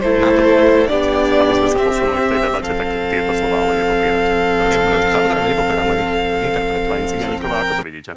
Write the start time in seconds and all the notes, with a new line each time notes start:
0.00 A3 E4 A4 C5
0.87 B3 D4 G4 D5
1.76 C4 E5
2.62 F3 A4 F5
7.41 A#4 G5